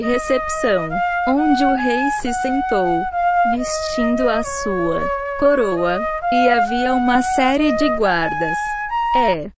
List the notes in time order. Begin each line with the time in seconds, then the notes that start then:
0.01 D#5
0.89 F5
1.36 F#5
1.77 G#5
2.24 F#5
3.11 F5
3.56 D#5
4.43 C#5
5.76 D#5
6.21 F5
6.65 F#5
7.54 D#5
8.02 G#5
8.89 A#5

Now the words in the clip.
recepção, onde o rei se sentou vestindo a sua coroa, e havia uma série de guardas. É,